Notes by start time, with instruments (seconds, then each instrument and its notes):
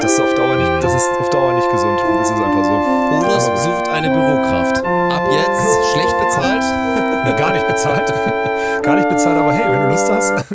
0.00 tuba E4, trombone G4, horn C5, trumpet G5
0.82 tuba F4, trombone F4, trumpet A5
2.04 tuba E4
2.44 tuba D4, horn D5
2.84 tuba C4
3.22 tuba A#3, trumpet G5
4.03 tuba C4, trombone E4, horn C5
4.83 tuba F3, trombone F4, trumpet A5
5.23 tuba G3
5.62 tuba A3
6.01 tuba A#3
6.41 tuba C4, trombone E4, trumpet G5
6.83 horn A#4
7.24 tuba C#4, horn A4
8.82 tuba D4, trombone D4, trumpet F5
9.62 tuba G3, horn B4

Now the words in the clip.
Das ist auf Dauer nicht, mm. das ist auf Dauer nicht gesund. Das ist einfach so. Bonus sucht eine Bürokraft. Ab jetzt schlecht bezahlt. Gar nicht bezahlt. Gar nicht bezahlt, aber hey, wenn du Lust hast.